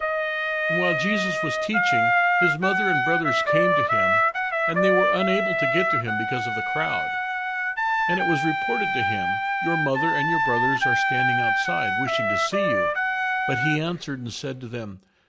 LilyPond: \new Staff \with { instrumentName = "trumpet" } { \time 4/4 \tempo 4 = 139 dis''1 | f''2 fis''4. e''8 | d''4 e''4 fis''8 e''8 d''4 | e''2 fis''2~ |
fis''2 a''4 g''4~ | g''2. a''4~ | a''4 g''2 fis''4 | e''4 d''4 fis''2 | }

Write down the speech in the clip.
And while Jesus was teaching, his mother and brothers came to him, and they were unable to get to him because of the crowd. And it was reported to him, Your mother and your brothers are standing outside, wishing to see you. But he answered and said to them,